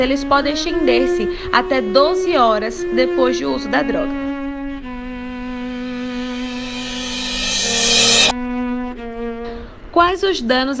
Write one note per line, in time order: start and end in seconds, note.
0.00 0.34 C#4
0.35 0.67 D#4
0.67 1.36 F4
1.39 2.76 F#4
2.76 3.44 F4
3.44 4.82 C#4
4.82 7.58 B3
7.62 8.27 A#3
8.27 8.96 B3
8.97 9.66 A#3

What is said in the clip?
eles podem estender-se até 12 horas depois do uso da droga. Quais os danos